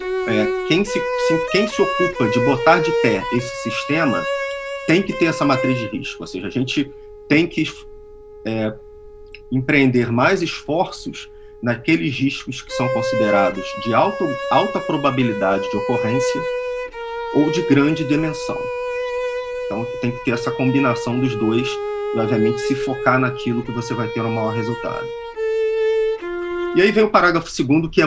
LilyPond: \new Staff \with { instrumentName = "violin" } { \time 4/4 \tempo 4 = 71 fis'4 b'8. dis''16 cis''8 b'8 ais'8. b'16 | cis''2 c''4 gis'4~ | gis'1~ | gis'2. c''4 |
cis''2 b'2 | ais'4 b'2. | ais'4 gis'2. | ais'2 a'4 f'4 | }